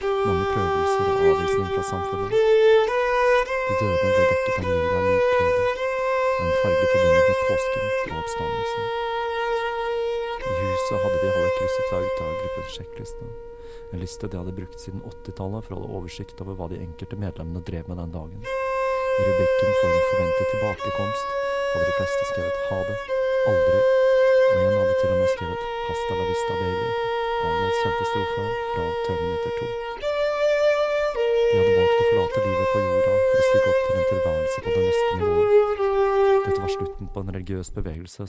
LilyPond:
\new Staff \with { instrumentName = "violin" } { \time 4/4 \tempo 4 = 52 g'2 a'8 b'8 c''4 | b'4 c''2 ais'4~ | ais'4 c''2 ais'4~ | ais'1 |
c''2 cis''2 | c''2 ais'2~ | ais'2 d''4 ais'4 | c''2 ais'8 gis'8 g'4 | }